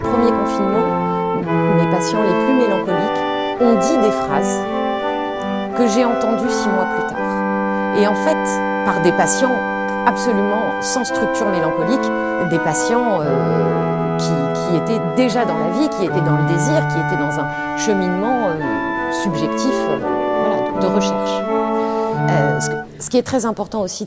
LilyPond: <<
  \new Staff \with { instrumentName = "clarinet" } { \time 4/4 \tempo 4 = 84 a'2 b'4 c''4 | d''4 e''4 d''2 | e''4 fis''4 g''2~ | g''1~ |
g''8 fis''2 e''4.~ | e''2~ e''8 fis''4.~ | fis''4. g''8 a''4 cis''4 | d''4 e''2 fis''4 | }
  \new Staff \with { instrumentName = "saxophone" } { \time 4/4 e'4 a'4 gis'4 a'4 | g'1~ | g'4 a'4 b'2~ | b'2.~ b'8 c''8~ |
c''4. b'4 gis'4.~ | gis'4. a'2~ a'8~ | a'2.~ a'8 g'8 | fis'4 b'4 a'2 | }
  \new Staff \with { instrumentName = "saxophone" } { \time 4/4 c'2 e'2 | d'4 c'4 b8 c'8 d'8 b8 | c'2 d'2~ | d'2.~ d'8 e'8~ |
e'4. dis'4 b4.~ | b4. cis'4 d'4.~ | d'2 e'2 | d'2 cis'4 a4 | }
  \new Staff \with { instrumentName = "double bass" } { \time 4/4 a4 f4 e4 a4 | b4 c'4 g8 a8 b8 g8 | c'8 b8 a4 g2~ | g2.~ g8 c'8 |
b8 a4 b4 e4.~ | e4. a4 d4.~ | d8 d'4. cis'8 b8 a4 | b8 a8 g4 a4 d4 | }
>>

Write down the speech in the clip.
premier confinement, mes patients les plus mélancoliques ont dit des phrases que j'ai entendues six mois plus tard. Et en fait, par des patients absolument sans structure mélancolique, des patients euh, qui, étaient déjà dans la vie, qui étaient dans le désir, qui étaient dans un cheminement euh, subjectif voilà, de, recherche. Ce qui est très important aussi